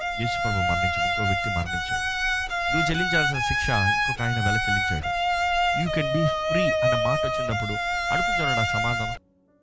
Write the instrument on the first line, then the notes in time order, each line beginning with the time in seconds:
violin
0.00 F5
1.65 F#5
2.49 F5
2.94 F#5
3.34 G#5
4.17 F#5
5.03 F5
5.86 D#5
7.50 F5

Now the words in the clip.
యేసుప్రభు మరణించాడు ఇంకో వ్యక్తి మరణించాడు. నువ్వు చెల్లించాల్సిన శిక్ష ఇంకొక ఆయన వెల చెల్లించాడు. యూ కెన్ బీ ఫ్రీ అన్న మాట వచ్చినప్పుడు అనుకుంటున్నాడు ఆ సమాధానం.